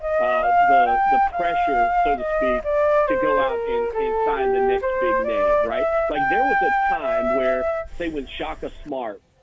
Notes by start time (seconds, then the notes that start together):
0.00 D#5
0.42 F5
0.85 G5
1.31 F5
2.17 D#5
2.63 D5
3.07 C5
3.48 A#4
3.93 A4
4.36 G4
4.81 C5
5.24 D5
5.69 E5
6.13 G5
6.99 E5